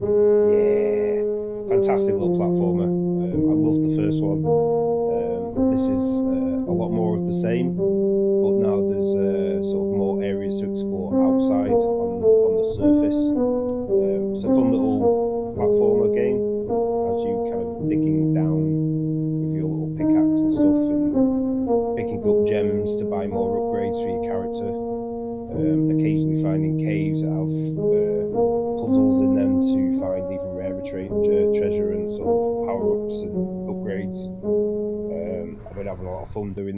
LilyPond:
\new Staff \with { instrumentName = "tuba" } { \time 4/4 \tempo 4 = 54 gis4. g8 f4 dis4 | ais4 c'4 f4 g4~ | g2 c'8 ais8 a8 d'8 | b8 g8 c'8 ais8 gis4 ais4 |
dis2 dis'8 d'8 c'8 ais8 | gis4 ais2 dis4~ | dis4 gis8 ais8 c'4 cis'4 | gis4 ais8 gis8 fis4 gis4 | }